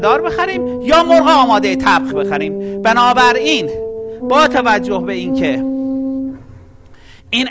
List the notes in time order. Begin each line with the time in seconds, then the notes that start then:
0.00 A3
0.52 B3
1.05 C4
2.10 G3
3.16 A3
4.20 B3
5.24 C4